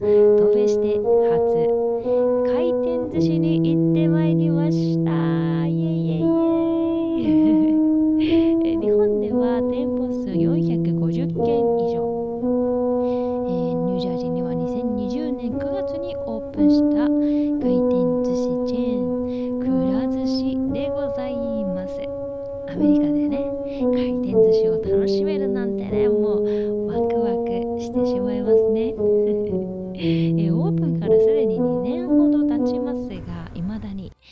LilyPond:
\new Staff \with { instrumentName = "tuba" } { \time 4/4 \tempo 4 = 58 gis4 ais4 b4 e4~ | e2 e'4 dis'4 | e'8 gis8 b4 e4 ais4 | b2. cis'4 |
d'4 b2 c'4 | cis'2 d'8 cis'8 b8 a8 | g4 gis4 ais4 b8 a8 | gis8 fis8 e4 a8 b8 d'8 b8 | }